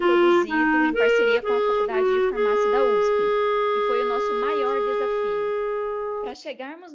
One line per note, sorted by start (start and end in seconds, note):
0.00 0.46 F4
0.47 0.92 D#4
0.92 1.39 A#4
1.42 1.89 G#4
1.89 2.32 F#4
2.32 6.31 G#4